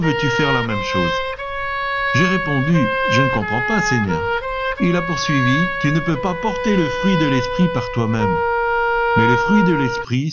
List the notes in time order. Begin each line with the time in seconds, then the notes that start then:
0.02 A#4
0.68 C5
1.37 C#5
2.73 C5
3.40 G#4
4.07 A#4
4.41 C5
4.76 C#5
6.14 B4
8.18 A#4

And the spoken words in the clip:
veux-tu faire la même chose? J'ai répondu Je ne comprends pas, Seigneur. Il a poursuivi Tu ne peux pas porter le fruit de l'esprit par toi-même. Mais le fruit de l'esprit